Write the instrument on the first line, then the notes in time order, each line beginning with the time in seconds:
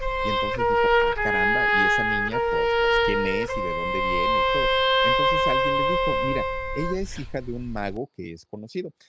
oboe
0.00 C5
0.58 A#4
1.16 G#4
2.32 A#4
3.48 C5